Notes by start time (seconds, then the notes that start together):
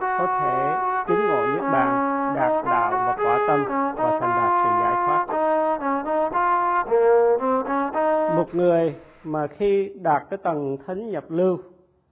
0.00 F#4
1.07 G#4
1.60 C#4
2.37 D#4
2.65 F4
2.90 F#4
3.17 G#4
3.68 C#4
3.97 D#4
4.21 F4
5.31 D#4
5.79 C#4
6.04 D#4
6.33 F4
6.87 A#3
7.38 C4
7.66 C#4
7.94 D#4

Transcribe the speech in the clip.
có thể chứng ngộ niết bàn, đạt đạo và quả tâm và thành đạt sự giải thoát một người mà khi đạt cái tầng thánh nhập lưu